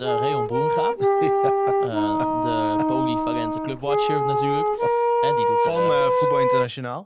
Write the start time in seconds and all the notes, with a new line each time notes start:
0.00 G#4
0.48 A#4
0.95 G4
1.88 D#4
3.84 G#4
4.76 A#4
5.72 B4